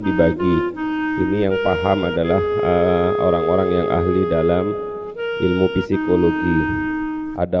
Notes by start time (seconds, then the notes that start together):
0.00 D#4
0.35 F4
0.72 D#4
1.47 A#4
2.20 G#4
5.15 A#4
5.89 D#4